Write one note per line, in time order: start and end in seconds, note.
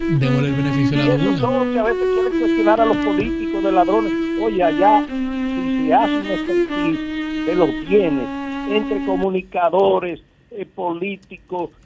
0.00 0.21 E4
0.21 0.44 B3
0.46 0.92 C#4
0.93 1.15 D4
1.15 1.37 C#4
1.37 1.84 B3
1.85 2.31 F#4
2.31 2.76 E4
2.76 3.22 D4
3.25 4.60 E4
4.60 5.06 D4
5.08 5.99 C4
5.99 6.22 D4
6.23 6.46 D#4
6.46 6.68 F4
6.68 6.91 D4
6.92 7.85 D#4
7.86 9.23 C#4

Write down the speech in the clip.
Démosle el beneficio de la duda. Esos son que a veces quieren cuestionar a los políticos de ladrones. Oye, allá, si se hace un expertise de los bienes entre comunicadores, eh, políticos,